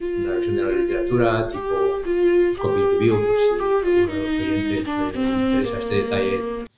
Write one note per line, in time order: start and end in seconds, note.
0.00 1.52 F4
1.52 2.03 G4
2.05 2.56 F4
2.57 3.09 G4
3.10 3.59 G#4
3.59 3.83 G4
3.83 4.07 F4
4.07 4.84 D#4
4.85 5.11 D4
5.14 5.63 C4
5.63 6.66 A#3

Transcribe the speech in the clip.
Una revisión de la literatura tipo Scoping Review, por si a alguno de los oyentes le interesa este detalle